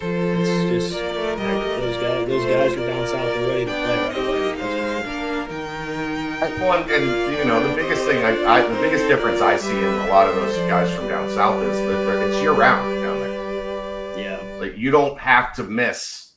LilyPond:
<<
  \new Staff \with { instrumentName = "violin" } { \time 4/4 \tempo 4 = 131 c''2 d''4 dis''4 | d''4 c''4 d''2 | g''4 dis''4 f''2 | g''2. f''4 |
g''4 dis''4 d''4 c''4 | d''4 e''2 d''4~ | d''1~ | d''1 | }
  \new Staff \with { instrumentName = "violin" } { \time 4/4 a'2 ais'2~ | ais'4 c''4 ais'2 | d''4 g'4 c''4 ais'4~ | ais'2. d''4~ |
d''4 c''4. ais'4 a'8 | ais'4 b'4 c''2 | b'1~ | b'1 | }
  \new Staff \with { instrumentName = "viola" } { \time 4/4 f'2. g'4 | f'1 | d'4 dis'2 d'4 | dis'2. f'4 |
d'4 g'4 f'4 dis'4 | f'4 g'4 a'2 | g'1~ | g'1 | }
  \new Staff \with { instrumentName = "cello" } { \time 4/4 f2 ais8 a8 g8 a8 | ais4 a4 ais2 | b4 c'8 ais8 gis4 ais4 | dis2 dis'4 ais4 |
b4 c'4 d'4 c'4 | ais8 a8 g4 a8 g8 f4 | g1~ | g1 | }
>>